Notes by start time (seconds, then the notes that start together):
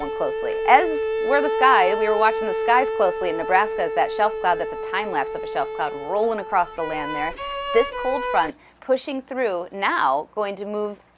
0.00 A4
6.77 B4
7.37 C#5
7.91 B4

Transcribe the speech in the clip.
one closely. As we're the sky, we were watching the skies closely in Nebraska as that shelf cloud, that's a time lapse of a shelf cloud rolling across the land there this cold front pushing through now going to move